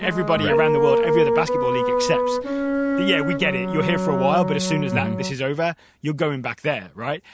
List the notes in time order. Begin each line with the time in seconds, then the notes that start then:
0.00 G#3
0.47 A#3
1.45 B3
2.42 C#4
3.40 F#3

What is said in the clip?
Everybody Right. around the world, every other basketball league accepts. that, Yeah, we get it. You're here for a while, but as soon as that Mm-hmm. this is over, you're going back there, right?